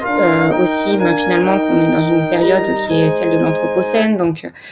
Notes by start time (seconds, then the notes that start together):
0.00 D4 F4 A#4 F5
0.51 D#4 G5
0.97 A#3 D4 G#5
1.44 D#4 G5
2.41 G3 A#5
2.88 G#3 C5 G#5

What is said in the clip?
euh, aussi ben, finalement qu'on est dans une période qui est celle de l'anthropocène, donc